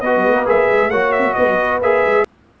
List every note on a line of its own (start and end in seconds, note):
0.00 0.45 B3
0.00 0.45 F#4
0.00 0.90 B4
0.00 0.45 D#5
0.45 0.68 A#3
0.45 0.90 G#4
0.45 0.90 E5
0.70 0.90 G#3
0.90 1.35 A#3
0.90 1.82 F#4
0.90 1.35 C#5
0.90 1.12 F#5
1.12 1.33 E5
1.33 1.81 B3
1.33 2.25 B4
1.33 1.78 D#5
1.81 2.03 A#3
1.81 2.25 G#4
1.81 2.25 E5
2.04 2.25 G#3